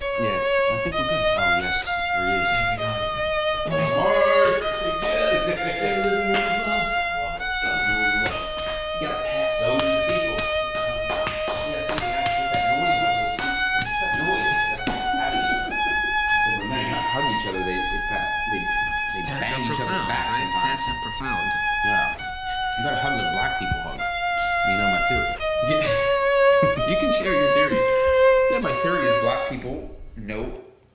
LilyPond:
\new Staff \with { instrumentName = "violin" } { \time 4/4 \tempo 4 = 65 cis''4 dis''8 f''16 fis''16 f''4 dis''4 | cis''4 dis''4 f''2 | fis''4 dis''2.~ | dis''4 f''4. fis''8 gis''4 |
fis''4 gis''4 ais''4 gis''4~ | gis''4 ais''2 gis''4 | fis''2 f''4. dis''8 | cis''4 dis''8 cis''8 c''4 cis''4 | }